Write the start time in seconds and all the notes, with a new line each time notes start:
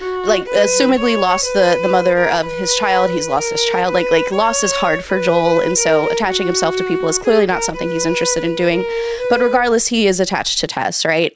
0.00 F#4
0.46 B4
0.95 C#5
1.42 B4
2.15 A#4
2.41 B4
3.37 A#4
3.86 B4
4.31 C#5
5.08 B4
5.75 A#4
6.26 F#4
7.23 G#4
7.49 A#4
7.73 B4
8.70 A#4
9.17 B4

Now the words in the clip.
like mm-hmm. assumedly lost the the mother of his child. He's lost his child. Like like loss is hard for joel. And so attaching himself to people is clearly not something he's interested in doing. But regardless he is attached to tess right?